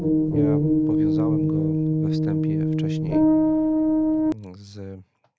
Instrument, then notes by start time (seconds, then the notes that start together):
tuba
0.00 D#3
0.33 D3
0.60 D#3
3.11 D#4